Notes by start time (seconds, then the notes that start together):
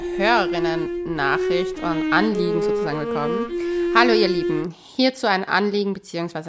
0.00 F4
1.15 F#4
1.76 D#4
2.32 G#3
2.90 A#3
3.49 F4